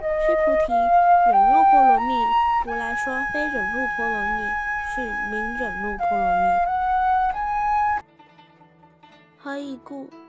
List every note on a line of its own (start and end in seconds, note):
0.00 0.67 D#5
0.67 1.31 F5
1.31 1.97 G5
1.97 2.63 A#5
2.66 5.99 G#5
5.99 6.65 F5
6.65 7.32 F#5
7.33 7.99 G#5